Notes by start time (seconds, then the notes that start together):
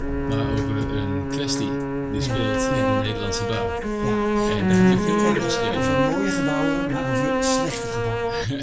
0.00 C#3
2.29 C4
3.05 A#3
3.82 G#3
4.61 F#3
4.97 G#3
5.37 A#3
5.74 C4
6.12 C#4
6.92 C4
7.68 A#3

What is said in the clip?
maar over een kwestie die Ja, speelt nee. in de Nederlandse bouw. Ja. En daar heb je veel over hebben geschreven. over mooie gebouwen, maar over slechte gebouwen.